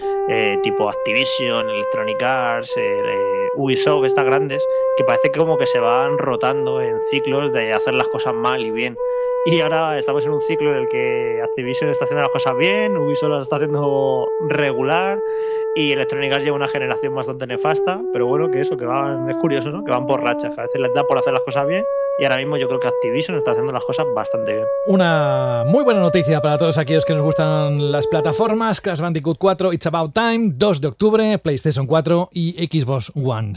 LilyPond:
\new Staff \with { instrumentName = "horn" } { \time 4/4 \tempo 4 = 67 g'4 c''2 b'4 | g'4 c''4 b'4 a'4~ | a'2 b'4 a'4~ | a'4 b'2 a'4~ |
a'2.~ a'8 g'8 | fis'4 e'4 d'4 b'4 | cis''4 b'4 a'8 b'8 cis''4 | d''2 cis''4 a'4 | }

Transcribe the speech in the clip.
eh, tipo Activision, Electronic Arts, eh, Ubisoft, estas grandes, que parece como que se van rotando en ciclos de hacer las cosas mal y bien. Y ahora estamos en un ciclo en el que Activision está haciendo las cosas bien, Ubisoft las está haciendo regular y Electronic Arts lleva una generación bastante nefasta, pero bueno, que eso, que van, es curioso, ¿no? Que van por rachas, a veces les da por hacer las cosas bien y ahora mismo yo creo que Activision está haciendo las cosas bastante bien. Una muy buena noticia para todos aquellos que nos gustan las plataformas. Crash Bandicoot 4, It's About Time, 2 de octubre, PlayStation 4 y Xbox One.